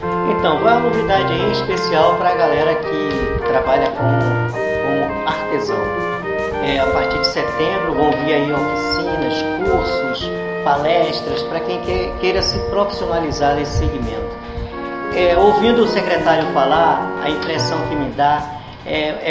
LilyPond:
<<
  \new Staff \with { instrumentName = "trumpet" } { \time 4/4 \tempo 4 = 106 c''1 | d''4 dis''4 d''8 c''8 ais'4 | dis''4 c''4 d''4 dis''8 g''8 | f''4 d''4 dis''4 f''4 |
g''4 f''4 dis''4 d''4~ | d''1~ | d''2 cis''4 ais'4 | b'4 cis''8 b'8 ais'4 b'4 | }
  \new Staff \with { instrumentName = "horn" } { \time 4/4 a'4 g'8 a'8 ais'4 a'4 | ais'2. f'4 | ais'4 gis'2 ais'4 | c''4 ais'4. a'8 ais'4~ |
ais'4 c''4 a'4 ais'4~ | ais'1~ | ais'2 f'4 fis'4~ | fis'4 gis'4 fis'2 | }
  \new Staff \with { instrumentName = "trombone" } { \time 4/4 f'4 g'4 f'8 e'8 f'4~ | f'4 g'4 f'8 dis'8 d'4 | dis'2 f'4 dis'8 d'8 | c'4 f'4 dis'4 f'4 |
dis'4 c'4 f'2~ | f'1~ | f'2 cis'2 | dis'4 cis'2 d'4 | }
  \new Staff \with { instrumentName = "tuba" } { \time 4/4 f4 e4 c4 f4 | ais4 g8 gis8 ais4 ais,4 | g4 gis4 g8 f8 g4 | a4 ais4 c'4 d'4 |
dis'4 a4 f4 ais4~ | ais1~ | ais2~ ais8 gis8 fis4 | f8 dis8 f4 fis4 b,4 | }
>>